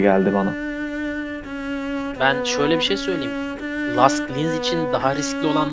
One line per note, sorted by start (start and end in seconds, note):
0.00 1.43 D4
1.44 2.15 C#4
2.15 2.86 B3
2.86 3.57 C#4
3.59 4.28 D4
4.28 5.00 B3
5.03 5.70 C#4